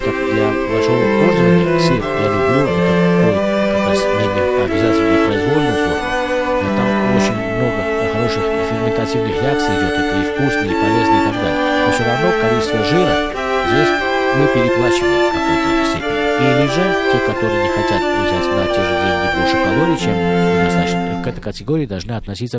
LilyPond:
<<
  \new Staff \with { instrumentName = "violin" } { \time 4/4 \tempo 4 = 90 c''2. e''4 | d''2. e''4 | fis''2 e''2~ | e''2 fis''4. g''8 |
a''4 g''2 fis''4 | g''2 a''2 | f''4 g''4 a''2 | g''2 f''2 | }
  \new Staff \with { instrumentName = "violin" } { \time 4/4 g'4 a'4. b'8 c''4~ | c''4 b'2 a'4~ | a'4 b'2 a'4~ | a'1~ |
a'4 d''4 e''4 d''4 | e''4 c''4. d''8 e''4 | d''4. c''4. d''4~ | d''4 c''8 ais'8 a'2 | }
  \new Staff \with { instrumentName = "viola" } { \time 4/4 e'2 f'4 g'4 | a'4 g'4. fis'8 e'4 | d'2. cis'4~ | cis'2 d'2 |
e'4 d'4 a'2 | g'8 f'8 g'4 f'4 e'4 | a'4 g'4 f'2~ | f'4 e'4 c'2 | }
  \new Staff \with { instrumentName = "cello" } { \time 4/4 c'4 a8 g8 f8 e8 d8 c8 | f4 g4 b4 cis'4 | d'4 b4 g4 a4~ | a2 d'2 |
cis'4 b4 a4 d'4 | c'8 d'8 e'4 f'4 cis'4 | d'4 e'4 f'8 e'8 d'8 c'8 | ais4 c'4 f2 | }
>>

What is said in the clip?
так для вашего пользования, сыр я люблю, это входит как раз менее обязательную произвольную форму. Э, там очень много хороших ферментативных реакций идет, это и вкусные, и полезные, и так далее. Но все равно количество жира здесь мы переплачиваем в какой-то степени. Или же те, которые не хотят взять на те же деньги больше калорий, чем достаточно, к этой категории должны относиться